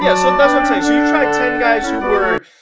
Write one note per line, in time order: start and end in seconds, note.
0.00 0.40 F#3
0.00 0.41 F#4
0.00 0.78 D5
0.00 0.40 A5
0.40 0.60 B3
0.40 1.82 D4
0.40 0.79 G5
0.60 0.80 C#4
0.78 1.19 D4
0.78 1.98 A4
0.78 2.38 F#5
1.19 1.59 D3
1.60 1.80 D4
1.81 2.00 C#4
1.81 2.01 E4
2.00 2.20 B3
2.00 2.38 F#4
2.00 2.20 D5
2.20 2.38 A3
2.20 2.38 C#5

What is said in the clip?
Yeah. So that's what I'm saying. So you tried 10 guys who were,